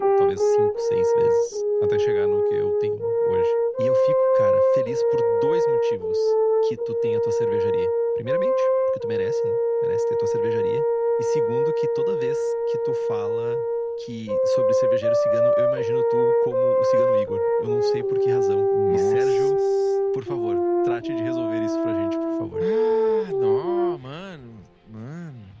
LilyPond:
\new Staff \with { instrumentName = "horn" } { \time 4/4 \tempo 4 = 80 g'8 gis'8 ais'4 gis'2 | ais'4 c''4. ais'4. | a'4 ais'2 c''4 | ais'1~ |
ais'2. c''4 | d''4 ais'4 c''4 ais'8 gis'8 | g'2. f'4 | e'2 a'4 g'8 f'8 | }